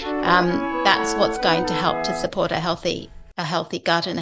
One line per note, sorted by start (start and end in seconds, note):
0.00 0.45 D4
0.00 0.45 F#4
0.00 0.22 A4
0.00 0.23 F#5
0.22 0.45 B4
0.22 0.91 G#5
0.45 0.69 C#4
0.45 1.37 E4
0.45 1.37 C#5
0.70 0.92 B3
0.91 1.38 A3
0.91 1.84 F#5
1.37 1.84 B3
1.37 1.83 D#4
1.37 1.60 B4
1.63 1.83 A4
1.83 2.30 E3
1.83 2.29 B3
1.83 2.30 G#4
1.83 2.31 E5